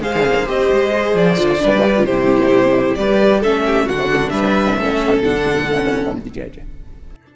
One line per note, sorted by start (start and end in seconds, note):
0.00 0.23 G#3
0.00 0.45 G#4
0.00 1.61 C5
0.00 0.47 F5
0.26 0.48 A#3
0.45 0.71 C4
0.45 0.91 G4
0.45 1.16 D#5
0.71 1.14 G#3
0.92 1.36 G#4
1.14 1.37 F3
1.14 2.05 D5
1.36 1.60 D3
1.36 1.58 F4
1.58 2.05 G3
1.58 1.79 D4
1.58 2.05 B4
1.79 1.91 G4
1.96 2.07 F4
2.05 2.96 C3
2.05 2.98 E4
2.05 2.96 G4
2.05 2.95 C5
2.95 3.43 G3
2.95 3.43 G4
2.95 3.40 B4
2.95 3.40 D5
3.40 3.89 A3
3.40 3.89 C#4
3.40 3.62 A4
3.40 3.88 E5
3.65 3.85 G4
3.85 4.31 D3
3.85 4.80 D4
3.85 4.31 F#4
3.85 4.29 F#5
4.29 4.77 G3
4.29 4.78 B4
4.29 5.20 E5
4.77 5.23 A3
4.77 5.23 C#4
4.77 6.16 A4
5.23 6.16 D3
5.23 5.68 D4
5.23 6.14 F#5
5.71 6.16 C#4